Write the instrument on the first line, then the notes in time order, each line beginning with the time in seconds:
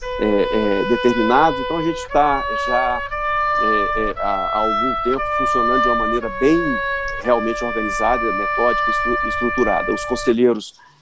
oboe
0.01 B4
2.09 C#5
3.09 D5
4.15 E5
5.17 D5
6.20 C#5
7.23 D5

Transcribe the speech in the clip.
é, é, determinados. Então, a gente está já é, é, há, algum tempo funcionando de uma maneira bem realmente organizada, metódica, estru, estruturada. Os conselheiros,